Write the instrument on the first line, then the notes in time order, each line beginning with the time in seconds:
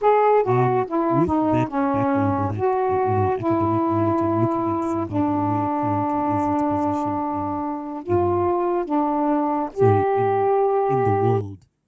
saxophone
0.01 G#4
0.43 F#4
0.87 E4
1.25 D#4
1.67 C#4
2.55 F#4
3.38 E4
5.07 D4
8.03 F4
8.85 D4
9.73 G4